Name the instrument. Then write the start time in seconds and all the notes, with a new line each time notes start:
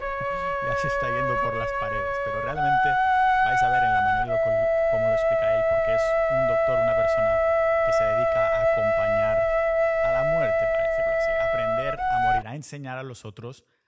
flute
0.00 C#5
2.54 F#5
4.26 E5
11.96 F#5